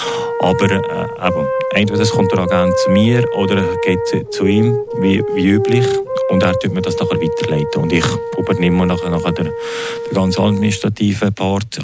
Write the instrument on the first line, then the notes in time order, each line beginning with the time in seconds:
horn
0.02 A#4
1.21 C5
1.83 A#4
2.42 C5
3.03 A#4
4.25 G#4
4.87 A#4
5.15 G#4
5.45 G4
6.05 C5
6.66 A#4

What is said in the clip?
Aber äh, eben, entweder es kommt der Agent zu mir oder geht zu ihm, wie, wie üblich. Und er tut mir das nachher weiterleiten. Und ich übernehme nachher, nachher den, den ganzen administrativen Part.